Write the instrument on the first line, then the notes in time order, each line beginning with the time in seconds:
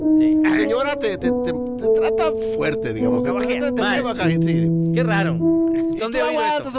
tuba
0.00 D#4
0.58 C#4
1.22 B3
1.80 A3
2.98 B3
4.19 E3
5.39 E4